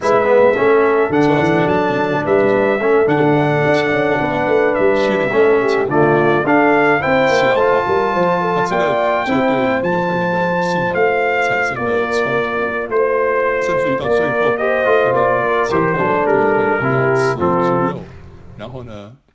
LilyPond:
<<
  \new Staff \with { instrumentName = "trumpet" } { \time 4/4 \tempo 4 = 107 e''2 fis''4 a''4 | e''4. fis''2~ fis''8~ | fis''8 e''2 d''4 f''8~ | f''8 g''4 a''2 g''8~ |
g''4. a''2 f''8~ | f''4 d''2 c''4~ | c''4 d''4 dis''4 d''4 | c''4 ais'2 a'4 | }
  \new Staff \with { instrumentName = "horn" } { \time 4/4 b'4 a'2. | b'4 a'2~ a'8 b'8~ | b'4. a'8 g'8 f'4 a'8~ | a'8 c''4. ais'8 c''8 a'8 d''8~ |
d''8 c''2.~ c''8~ | c''4 ais'2 c''4~ | c''4 ais'4 c''4. ais'8~ | ais'8 a'4. g'4 f'4 | }
  \new Staff \with { instrumentName = "trombone" } { \time 4/4 e'8 b8 cis'4 d'2~ | d'4 cis'8 d'2~ d'8~ | d'4. cis'4 a4 d'8~ | d'8 e'4 f'2~ f'8~ |
f'8 e'4 f'2~ f'8~ | f'1~ | f'2 g'8 f'4. | g'8 d'4. e'4 c'4 | }
  \new Staff \with { instrumentName = "tuba" } { \time 4/4 gis4 a4 d8 e8 fis4 | g4 a8 d4 d'8 cis'8 b8 | a8 g4 a4 d4 d'8~ | d'8 c'8 ais8 a8 g8 f4 ais8~ |
ais8 c'4 f2 a8~ | a4 ais2 a4~ | a4 ais4. a8 ais4 | e8 fis8 g4 c4 f4 | }
>>